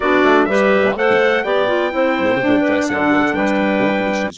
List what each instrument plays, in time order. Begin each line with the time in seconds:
0.00 bassoon B3, clarinet D4 F#4, trumpet D5
0.23 bassoon A3
0.45 bassoon G3, clarinet G4 B4, trumpet E5
0.94 bassoon A3, clarinet A4 C5, trumpet F#5
1.43 bassoon B3, clarinet G4 D5, trumpet G5
1.67 clarinet F4
1.90 bassoon C4, clarinet E4 C5
2.41 clarinet D4, bassoon D4
2.60 clarinet B4
2.88 bassoon D3, clarinet A4, trumpet F#5
3.34 bassoon G3, clarinet B4, trumpet G5